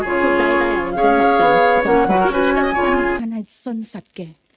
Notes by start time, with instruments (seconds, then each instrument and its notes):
0.00 bassoon C#3, clarinet F4, oboe G#4, flute C#5
0.91 bassoon C#4, clarinet G#4, oboe C#5, flute F5
1.39 bassoon B3
1.83 bassoon A#3, clarinet C#4, flute F#5
2.07 bassoon F#3, clarinet F#4, oboe B4
2.20 oboe A#4
2.28 bassoon C#4, oboe B4, flute G#5
2.54 oboe C#5
2.62 oboe D#5
2.73 bassoon C#3, clarinet F4, oboe C#5
2.96 oboe G#4